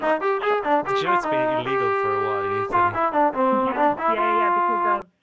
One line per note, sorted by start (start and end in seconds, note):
0.01 0.20 D#4
0.20 0.41 G4
0.42 0.63 G#4
0.64 0.84 D4
0.86 1.05 G4
1.05 1.23 F4
1.23 1.64 D#4
1.65 2.69 G4
2.72 2.92 F4
2.94 3.12 E4
3.12 3.33 D4
3.33 3.75 C4
3.75 3.96 D4
3.98 4.17 E4
4.17 5.00 F4